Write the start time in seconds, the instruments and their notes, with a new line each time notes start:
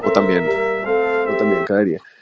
0.00 tuba A3, trombone C4, horn A#4, trumpet E5
0.41 tuba G3, trombone A#3
0.84 tuba A3, trombone C4, horn A4, trumpet F5
1.26 horn G4, trumpet E5